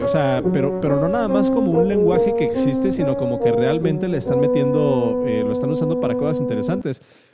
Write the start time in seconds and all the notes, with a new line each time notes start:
0.00 C#4
0.43 F#3
0.86 C#4
1.27 C4
1.73 A#3
1.90 G#3
2.13 A#3
2.54 C4
2.98 C#4
3.39 A#3
3.81 F#3
4.26 B3